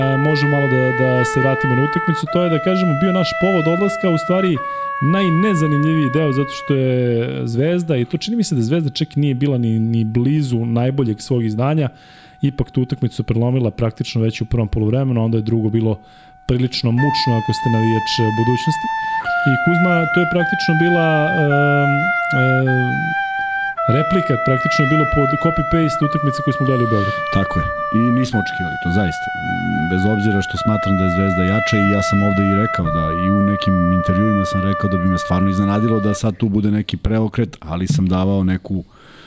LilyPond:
\new Staff \with { instrumentName = "trumpet" } { \time 4/4 \tempo 4 = 53 a'2 e''2 | cis''2 fis''2~ | fis''1~ | fis''2. a''4~ |
a''4 f''4 g''4 f''4 | g''4 e''2 d''4~ | d''4 fis''2 e''4~ | e''4 d''2. | }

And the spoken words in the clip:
možemo malo da, da se vratimo na utakmicu, to je da kažemo bio naš povod odlaska, u stvari najnezanimljiviji deo zato što je Zvezda i to čini mi se da Zvezda čak nije bila ni, ni blizu najboljeg svog izdanja, ipak tu utakmicu prelomila praktično već u prvom poluvremenu, onda je drugo bilo prilično mučno ako ste navijač budućnosti. I Kuzma, to je praktično bila um, replika, praktično bilo pod copy-paste utakmice koju smo gledali u Beogradu. Tako je. I nismo očekivali to, zaista. Bez obzira što smatram da je Zvezda jača i ja sam ovde i rekao da i u nekim intervjuima sam rekao da bi me stvarno iznenadilo da sad tu bude neki preokret, ali sam davao neku